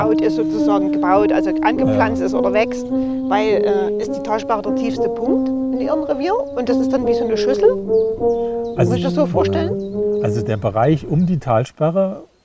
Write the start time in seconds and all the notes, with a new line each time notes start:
0.00 D#4
0.57 D4
1.15 D#4
1.76 C4
2.34 B3
2.90 C4
3.51 G#3
4.07 C#4
4.66 C4
4.96 A#3
5.25 C4
5.81 C#4
6.67 C4
7.03 A#3
7.31 G#3
7.57 G3
7.87 A3
8.20 A#3
8.76 F3
9.34 G3
9.92 G#3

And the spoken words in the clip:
gebaut ist, sozusagen gebaut, also angepflanzt ja. ist oder wächst, weil äh, ist die Talsperre der tiefste Punkt in ihrem Revier und das ist dann wie so eine Schüssel. Also, Muss ich das so vorstellen? Also der Bereich um die Talsperre,